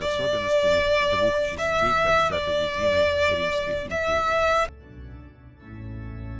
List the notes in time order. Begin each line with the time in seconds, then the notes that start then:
0.00 D5
1.58 E5
2.31 D5
3.90 E5